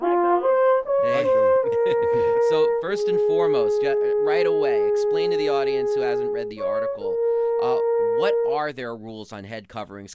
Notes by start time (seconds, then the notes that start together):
0.01 F4
0.41 C5
0.85 C#5
1.24 C5
1.63 A#4
2.87 G#4
6.56 C#5
7.00 A#4